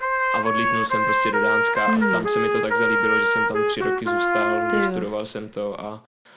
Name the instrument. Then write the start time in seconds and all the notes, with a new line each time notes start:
trumpet
0.00 C5
0.44 C#5
0.90 C5
1.33 A#4
1.75 C5
2.00 A#4
2.24 G#4
2.69 A#4
3.54 G#4
3.79 F#4
4.05 F4